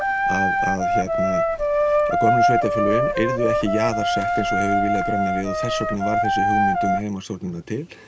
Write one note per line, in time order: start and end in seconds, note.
0.00 0.78 G5
0.78 1.04 F5
1.06 1.58 E5
1.58 2.10 D5
2.10 2.61 F5
2.61 3.13 D5
3.14 3.37 C5
3.37 3.63 D5
3.64 3.90 E5
3.90 5.43 F5
5.43 5.95 D#5
5.99 6.23 F5
6.23 6.74 G5
6.74 7.00 F5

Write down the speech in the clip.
að, að hérna að gömlu sveitafélugin yrðu ekki jaðarsett eins og hefur viljað brenna við og þess vegna var þessi hugmyndum heimastjórnuna til